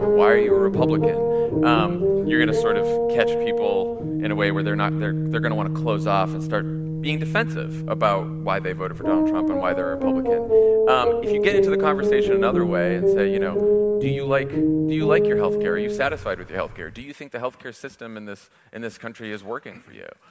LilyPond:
\new Staff \with { instrumentName = "tuba" } { \time 4/4 \tempo 4 = 120 gis4 g8 dis8 ais4 dis8 f8 | g8 dis8 ais2. | dis1~ | dis1~ |
dis2 dis'4 cis'4 | c'8 ais8 a4 ais8 gis8 g4 | gis8 g8 f4 g4 gis4 | cis4 dis4 gis2 | }